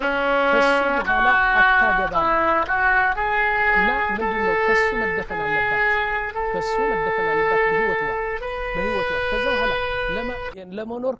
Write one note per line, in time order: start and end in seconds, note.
0.00 1.04 C#4
1.05 2.11 F#4
2.13 2.66 E4
2.67 3.15 F#4
3.15 4.20 G#4
4.20 5.25 A4
5.29 6.33 G#4
6.33 8.41 A4
8.41 10.51 B4